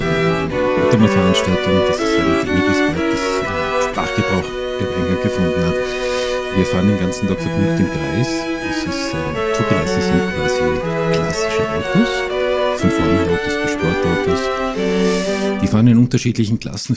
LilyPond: <<
  \new Staff \with { instrumentName = "violin" } { \time 4/4 \tempo 4 = 122 e''4 b'4 cis''4 d''4 | e''4 fis''4 e''2 | fis''4 dis''2.~ | dis''2. gis''4~ |
gis''2. e''4 | fis''2 e''2 | fis''4 d''4 e''4 fis''4 | g''8 fis''8 e''4 d''2 | }
  \new Staff \with { instrumentName = "violin" } { \time 4/4 g'4 fis'4 b'2 | a'8 g'8 fis'4 ais'4 b'4 | cis''4 b'2.~ | b'1~ |
b'2 cis''2~ | cis''4 b'2 cis''4~ | cis''4 b'4 a'2 | g'2 a'4 g'4 | }
  \new Staff \with { instrumentName = "viola" } { \time 4/4 b8 cis'8 d'4 g'4 fis'4 | e'4 d'4 e'8 fis'8 g'4 | fis'1~ | fis'2. e'4~ |
e'2. a'4~ | a'4 fis'4 gis'4 a'4 | fis'2 e'4 d'4~ | d'4 c'2 b4 | }
  \new Staff \with { instrumentName = "cello" } { \time 4/4 e4 b8 a8 g8 a8 b4 | cis'4 d'4 cis'4 b4 | ais4 b2.~ | b2. e4 |
e'4. dis'8 cis'8 b8 a8 gis8 | fis4 b4 e4 a4 | ais4 b4 cis'4 d'4 | b4 c'4 fis4 g4 | }
>>